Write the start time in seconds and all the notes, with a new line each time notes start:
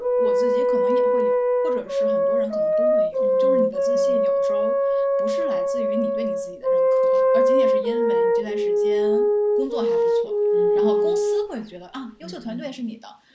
0.00 B4
1.86 C#5
2.50 D#5
3.12 C5
3.72 C#5
6.62 C5
7.84 A#4
8.45 G#4
9.69 A#4
10.27 G#4